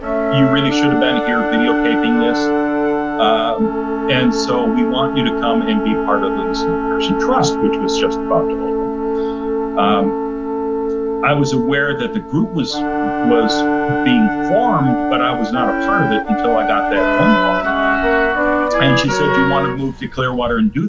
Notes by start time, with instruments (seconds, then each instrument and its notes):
0.00 clarinet A3, bassoon C#4, oboe A4, flute E5
0.67 bassoon D4, clarinet D4, flute F#5
2.12 bassoon D3
3.51 bassoon A3, clarinet C#4, flute E5
12.68 bassoon D3, clarinet D4, flute F#5
14.85 bassoon D4
15.52 bassoon C#4, clarinet E4, flute G5
16.23 clarinet D4, bassoon D4, flute F#5
16.94 bassoon G#3, oboe B4, flute E5
17.31 bassoon F#3
17.62 bassoon G#3, clarinet C#4, oboe F#4
18.02 bassoon A#3
18.34 bassoon B3, clarinet D4, flute D5
18.70 clarinet E4, oboe G#4
19.06 bassoon F#3, clarinet F#4, oboe A#4, flute C#5